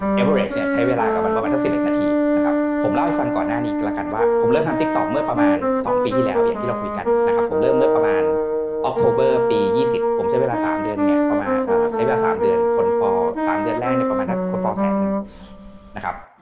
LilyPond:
\new Staff \with { instrumentName = "bassoon" } { \time 4/4 \tempo 4 = 126 g4 cis'4 a4 d'4~ | d'1~ | d'8. ais4 dis'4. d'8 c'16~ | c'16 b8 c'8 ais8 gis4 ais4 dis16~ |
dis2~ dis8. ais4~ ais16~ | ais2 dis'4 d'4 | c'8 ais8 a4 ais2 | dis'4 c'4 fis4 g4 | }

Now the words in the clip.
average เรจเนี่ยใช้เวลากับมันประมาณห้าสิบเอ็ดนาทีนะครับผมเล่าให้ฟังก่อนหน้านี้ละกันว่า ผมเริ่มทำ TikTok เมื่อประมาณ 2 ปีที่แล้วอย่างที่เราคุยกันนะครับผมเริ่มเมื่อประมาณ October ปี 20 ผมใช้เวลา 3 เดือนเนี่ยประมาณ ใช้เวลา 3 เดือนคน follow สามเดือนแรกเนี่ยประมาณสักคน follow แสนหนึ่ง นะครับ